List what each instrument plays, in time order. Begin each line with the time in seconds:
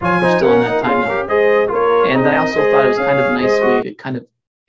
0.01 tuba F3, trombone F4, horn C#5, trumpet G#5
0.20 trombone D#4, horn C5
0.41 tuba A#3, trombone C#4, horn A#4, trumpet F#5
0.65 trombone D#4
0.83 tuba C#4, trombone F4, horn G#4, trumpet F5
1.06 trombone G4, horn A#4
1.27 tuba G#3, trombone G#4, horn C5, trumpet D#5
1.67 tuba A#3, trombone F4, horn A#4, trumpet C#5
2.11 tuba C4, trombone D#4, horn G#4, trumpet D#5
2.36 horn A#4
2.53 tuba G#3, trombone G#4, horn C5
2.97 tuba C#4, horn C#5, trumpet F5
3.39 tuba G#3, horn C5, trumpet D#5
3.61 trombone F#4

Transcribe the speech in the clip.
we're still in that time now. And then I also thought it was kind of a nice way to kind of